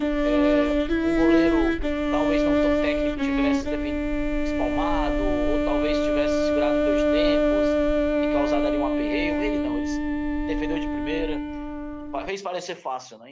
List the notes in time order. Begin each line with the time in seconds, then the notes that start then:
0.00 D4
0.88 E4
1.82 D4
3.17 C#4
3.64 D4